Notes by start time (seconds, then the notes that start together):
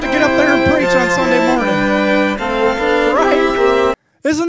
0.00 C3 E4 C5 G5
0.79 F3 F4 A5
1.19 E4
1.57 G3 D4 B4 G5
2.38 A3 C4 A4 F5
2.76 B3 D4
3.15 C4 E4 G4 E5
3.55 A#3 C4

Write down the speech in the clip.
to get up there and preach on Sunday morning. Right? Isn't